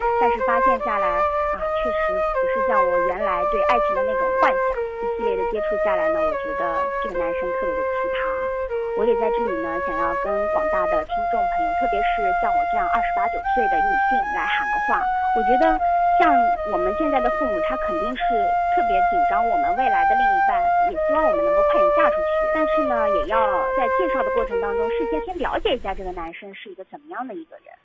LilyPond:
\new Staff \with { instrumentName = "flute" } { \time 4/4 \tempo 4 = 76 ais'8 c''8 d''4 dis''4 c''4 | d''4 c''4 ais'4 dis''4 | cis''4 c''2 ais'4 | cis''4 dis''4 f''2~ |
f''4 g''4 gis''4 fis''4 | f''4 dis''2 f''4~ | f''4 g''4 f''8 dis''8 d''4 | dis''4 d''8 c''4. ais'4 | }